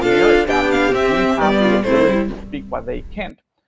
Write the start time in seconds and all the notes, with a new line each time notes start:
0.00 D4 F4 A4 F5
0.47 B3 D4 G4 G5
0.71 F5
0.92 C4 E5
1.37 G3 B3 D5
1.59 F4
1.82 A3 C4 E4 C5
2.07 G3 E4